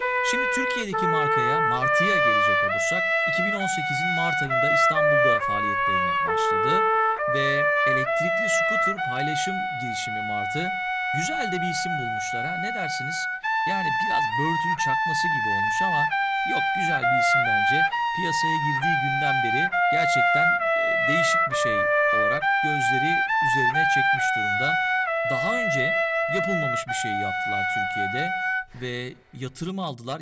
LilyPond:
\new Staff \with { instrumentName = "trumpet" } { \time 4/4 \tempo 4 = 67 b'4 a'4 d''4 e''4 | fis''4 e''8 d''8 cis''4 a'4 | d''4 e''4 fis''2~ | fis''2. a''4 |
ais''8 a''4. g''4 f''8 g''8 | ais''4 g''4 f''4 e''4 | d''4 g''4 a''8 g''8 fis''4 | e''2 fis''2 | }